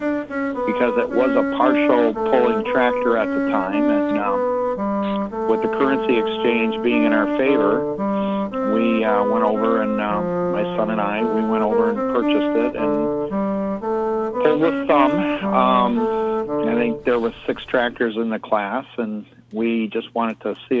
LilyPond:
\new Staff \with { instrumentName = "bassoon" } { \time 4/4 \tempo 4 = 113 d'8 cis'8 b4 cis'4 d'4 | a4 b4 cis'4 d'4 | b4 g4 a2~ | a4 d'4 d4 g4 |
c'4 b4 c'4 f4~ | f4 a4 ais8 c'8 d'4 | d4 g4 a4 b8 cis'8 | d'4 g4 a4 d4 | }